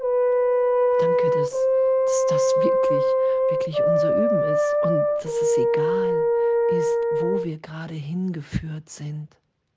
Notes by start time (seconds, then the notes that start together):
0.00 B4
1.51 C5
3.73 D5
5.24 A#4